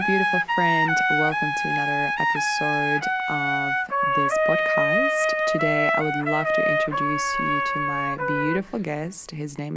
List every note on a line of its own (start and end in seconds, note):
0.00 0.43 G#5
0.48 0.87 A#5
0.87 1.30 F#5
1.31 2.16 G#5
2.17 2.36 A#5
2.36 3.00 G#5
3.01 3.86 F#5
3.89 4.30 C#5
4.30 5.58 D#5
5.58 6.00 E5
6.00 6.22 F#5
6.25 6.44 E5
6.44 6.87 D#5
6.91 8.18 C#5
8.18 8.61 B4